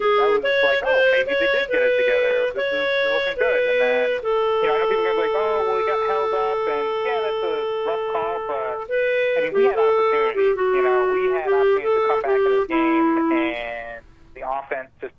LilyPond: \new Staff \with { instrumentName = "clarinet" } { \time 4/4 \tempo 4 = 142 gis'4 cis''4 c''4 cis''4 | b'2 cis''2 | b'2 a'2~ | a'1~ |
a'1~ | a'4 b'4. g'8 a'4~ | a'8 g'8 fis'2 g'4 | a'4 g'4 e'2 | }